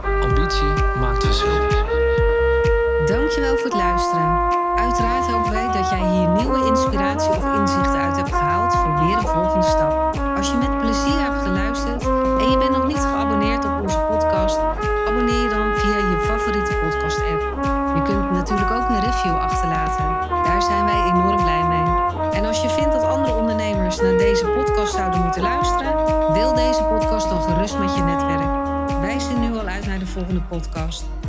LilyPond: \new Staff \with { instrumentName = "trombone" } { \time 4/4 \tempo 4 = 65 g'4. gis'8 ais'2 | f'2 fis'8 dis'8 c'8 cis'16 dis'16 | cis'4 f'4 dis'4 cis'4~ | cis'4 c'4 cis'4 dis'4 |
gis'2. cis'4 | fis'2 f'2 | dis'2 ais'8 gis'8 fis'8 f'8 | dis'2 cis'2 | }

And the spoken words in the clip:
Ambitie maakt verschil. Dankjewel voor het luisteren. Uiteraard hopen wij dat jij hier nieuwe inspiratie of inzichten uit hebt gehaald voor weer een volgende stap. Als je met plezier hebt geluisterd en je bent nog niet geabonneerd op onze podcast, abonneer je dan via je favoriete podcast-app. Je kunt natuurlijk ook een review achterlaten. Daar zijn wij enorm blij mee. En als je vindt dat andere ondernemers naar deze podcast zouden moeten luisteren, deel deze podcast dan gerust met je netwerk. Wij zien nu al uit naar de volgende podcast.